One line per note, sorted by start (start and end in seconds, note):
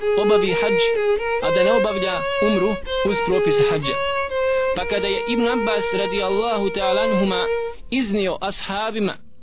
0.00 0.47 G#4
0.47 0.95 A#4
0.95 1.18 G#4
1.18 1.40 A#4
1.40 1.86 C5
1.86 2.82 C#5
2.85 3.08 C5
3.08 3.31 A#4
3.31 3.79 G#4
3.82 4.29 C#5
4.29 4.77 C5
4.79 6.79 A#4
6.79 7.26 C5
7.26 7.73 A#4